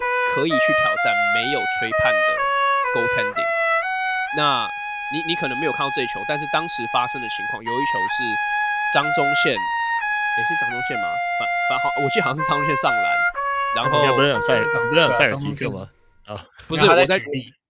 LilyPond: \new Staff \with { instrumentName = "trumpet" } { \time 4/4 \tempo 4 = 126 b'4 dis''4 f''4 fis''4 | dis''4 cis''4 b'4 e''4 | fis''4 gis''2.~ | gis''1 |
ais''4 gis''2 f''4 | ais''4 gis''4. fis''8 f''4~ | f''2 c''4 f''4 | cis''4 c''4 ais'2 | }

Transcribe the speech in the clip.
可以去挑战没有吹判的 goaltending，那你你可能没有看到这一球，但是当时发生的情况有一球是张宗宪。也是张宗宪吗？反反好，我记得好像是张宗宪上篮，然后不是讲塞，不是讲塞尔提克吗？啊，不是，我在举例，